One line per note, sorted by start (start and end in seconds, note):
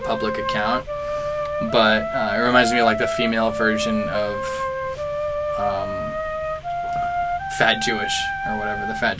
0.00 0.82 C5
0.86 1.67 D5
1.67 2.50 E5
2.51 2.91 F5
2.91 3.32 E5
3.33 4.13 D5
4.13 4.95 C5
4.96 5.77 D5
5.77 6.59 D#5
6.62 7.38 F5
7.38 9.02 G5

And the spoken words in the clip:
public account, but uh, it reminds me of like the female version of um, Fat Jewish or whatever, the Fat